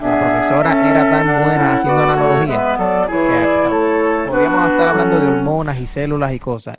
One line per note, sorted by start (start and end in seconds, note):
0.00 0.62 B3
0.00 0.61 D4
0.00 0.61 G#4
0.00 1.22 E5
0.61 1.24 C#4
0.61 1.22 C#4
0.61 1.83 A4
1.22 1.52 D4
1.22 1.55 D4
1.22 2.46 F#5
1.54 1.82 C#4
1.54 1.85 E4
1.82 2.13 B3
1.82 2.46 F#4
1.82 2.16 D5
2.14 2.45 A3
2.14 2.46 C#5
2.46 2.77 G#3
2.46 3.08 B3
2.46 2.78 B4
2.46 2.77 E5
2.78 3.08 F#3
2.78 3.06 A4
2.78 3.09 D5
3.06 3.69 E3
3.06 4.29 E4
3.06 3.67 G#4
3.06 3.40 C#5
3.41 3.68 D5
3.68 4.31 A3
3.68 4.31 A4
3.68 4.29 C#5
4.29 4.92 B3
4.29 4.90 D4
4.29 5.54 F#4
4.29 4.88 B4
4.88 5.53 F#3
4.88 5.54 C#4
4.88 5.49 A4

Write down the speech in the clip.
profesora era tan buena haciendo analogía que podíamos estar hablando de hormonas y células y cosas.